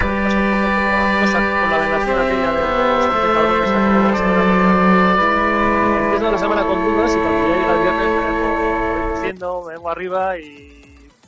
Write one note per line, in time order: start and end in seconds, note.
0.00 2.05 G3
0.00 3.10 G4
0.00 2.04 B4
0.00 2.06 D5
2.05 2.57 C4
2.05 5.16 C5
2.05 4.12 E5
2.60 3.11 B3
3.11 3.62 A3
3.11 5.17 A4
3.65 4.16 G3
4.12 5.18 F#3
4.12 6.19 D5
5.16 6.21 G#3
5.16 9.31 E4
5.16 6.19 B4
6.20 9.31 A3
6.20 9.30 A4
6.20 9.31 C#5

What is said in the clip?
Que a mí me pasa un poco como a Tosak con la vendación aquella de los 11 cabrones que al final de la semana ponían los mismos. Empiezo la semana con dudas y cuando ya llega el viernes me vengo, me voy creciendo, me vengo arriba y